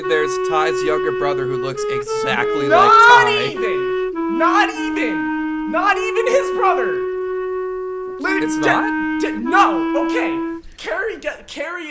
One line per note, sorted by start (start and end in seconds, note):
0.00 1.73 F#4
1.73 2.03 G#4
2.06 2.35 A4
2.36 3.53 G#4
3.53 4.12 F#4
4.12 4.71 E4
4.72 5.88 D#4
5.88 8.23 F#4
8.23 9.41 D#4
9.42 10.59 E4